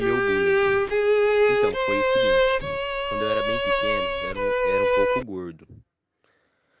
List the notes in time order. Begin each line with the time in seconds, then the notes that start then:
0.00 G4
0.89 G#4
1.73 C5
2.60 C#5
4.34 B4